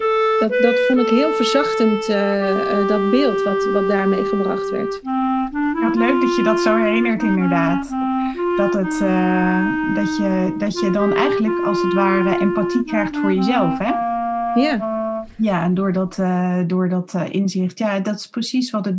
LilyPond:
\new Staff \with { instrumentName = "clarinet" } { \time 4/4 \tempo 4 = 126 a'4 b'4 a'2~ | a'4 g'2.~ | g'2~ g'8 c'4 d'8 | e'8 f'2~ f'8 dis'8 cis'8~ |
cis'8 c'4 f'4 dis'4.~ | dis'2~ dis'8 f'8 g'4 | f'2. dis'8 d'8 | c'4 ais2 a4 | }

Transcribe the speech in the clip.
Dat, dat vond ik heel verzachtend, uh, uh, dat beeld wat, wat daarmee gebracht werd. Wat leuk dat je dat zo herinnert, inderdaad. Dat, het, uh, dat, je, dat je dan eigenlijk als het ware empathie krijgt voor jezelf, hè? Ja. Ja, en door dat, uh, door dat uh, inzicht, ja, dat is precies wat het